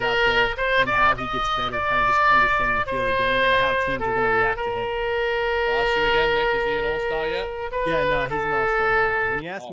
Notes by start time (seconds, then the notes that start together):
0.00 A#4
0.57 C5
0.86 D5
1.17 D#5
1.71 D5
2.86 C5
3.99 A4
4.56 A#4
7.71 B4
8.30 A4